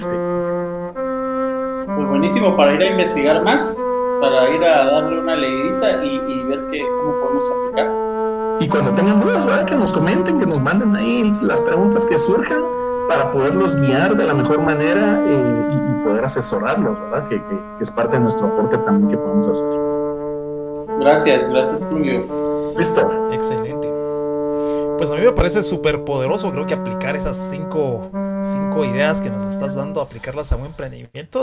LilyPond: \new Staff \with { instrumentName = "bassoon" } { \time 4/4 \tempo 4 = 64 f4 c'4 g4 a4 | b4 c'2~ c'16 b8.~ | b16 a4 g4 fis4 gis8.~ | gis16 ais4 b4 cis'4 d'8.~ |
d'4~ d'16 gis2 a8.~ | a16 d2 a4 fis8 d16~ | d16 a4 d2~ d8. | fis2 g2 | }